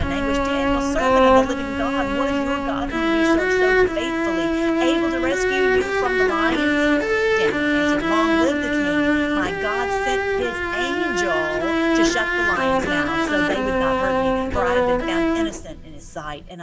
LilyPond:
\new Staff \with { instrumentName = "cello" } { \time 4/4 \tempo 4 = 124 cis'2 c'4 cis'4~ | cis'2 e'4 fis'4 | e'2. fis'4 | g'8 fis'8 e'8 d'4 a'4 d'8~ |
d'8 e'4 d'2 g'8~ | g'4. f'2~ f'8 | e'4 f'4 c'8 d'8 e'8 d'8 | c'2 b4 e'4 | }